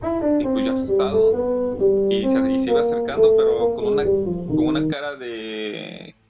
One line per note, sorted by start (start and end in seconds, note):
0.02 0.21 E4
0.21 0.43 D4
0.43 0.87 C4
0.87 1.10 G3
1.12 1.32 A3
1.32 1.77 B3
1.79 2.23 G3
2.23 2.67 C4
2.67 3.12 A#3
3.15 3.57 A3
3.57 3.80 A#3
3.80 4.02 G#3
4.03 4.25 G3
4.25 4.48 F3
4.49 4.93 D#3